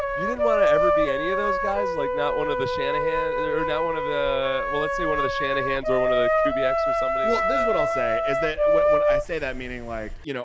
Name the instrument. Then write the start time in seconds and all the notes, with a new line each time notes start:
flute
0.00 C#5
0.37 D5
1.05 C#5
1.74 B4
4.41 C#5
5.82 D#5
6.48 E5
8.56 D5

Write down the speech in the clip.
You didn't want to ever be any of those guys, like not one of the Shanahan or not one of the well, let's say one of the Shanahans or one of the Kubiaks or somebody. Well, like this that. is what I'll say is that when, when I say that, meaning like you know,